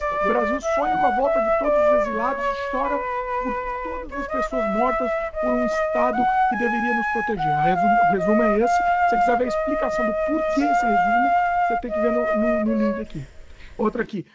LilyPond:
\new Staff \with { instrumentName = "flute" } { \time 4/4 \tempo 4 = 147 d''4. e''8 fis''4 e''4 | d''4 cis''2 b'4~ | b'2 cis''8 dis''8 e''4~ | e''4 dis''2 fis''4 |
gis''2 fis''4 f''4 | dis''4 f''2 dis''4~ | dis''2 f''2~ | f''4 dis''2 cis''4 | }